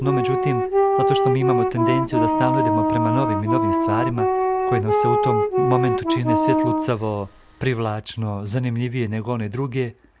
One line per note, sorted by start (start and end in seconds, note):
0.00 0.68 F#4
0.68 1.37 G4
1.37 1.71 F#4
1.72 2.06 E4
2.08 3.42 D#4
3.42 4.11 E4
4.13 4.82 F#4
4.83 5.48 G#4
5.48 6.00 F#4
6.01 6.18 E4
6.22 6.91 D#4